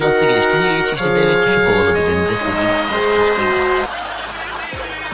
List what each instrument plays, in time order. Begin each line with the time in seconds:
0.00 bassoon D#3, horn F#4, trumpet A#4, oboe F#5
0.95 bassoon F3, horn G#4, trumpet C#5, oboe F5
1.46 bassoon F#3
1.93 bassoon G#3, oboe D#5
2.41 horn D#4
2.91 horn G#4, trumpet C5
3.37 horn F#4